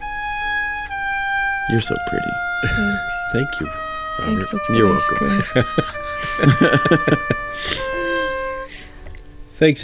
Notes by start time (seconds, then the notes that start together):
0.00 G#5
0.90 G5
1.85 F5
3.63 D#5
4.54 D5
5.47 D#5
5.93 D5
7.76 C5